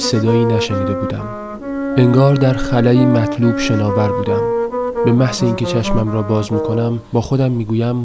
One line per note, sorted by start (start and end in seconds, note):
0.00 0.11 B3
0.12 0.23 C#4
0.25 0.68 A#3
0.68 1.12 C4
1.17 1.59 G#3
1.59 2.93 C#4
2.93 3.37 D4
3.40 3.84 C#4
3.85 4.24 B3
4.24 4.69 A#3
4.69 4.92 B3
4.94 5.15 A#3
5.15 5.38 G#3
5.38 5.60 F#3
5.61 5.82 F3
5.82 6.04 G3
6.04 6.48 G#3
6.48 6.93 D#3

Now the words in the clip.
صدایی نشنیده بودم. انگار در خلایی مطلوب شناور بودم به محض اینکه چشمم را باز می کنم با خودم می گویم